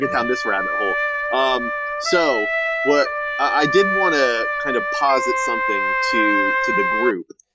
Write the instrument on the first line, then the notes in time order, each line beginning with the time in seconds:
trumpet
0.01 D5
2.04 E5
3.05 D5
5.08 C5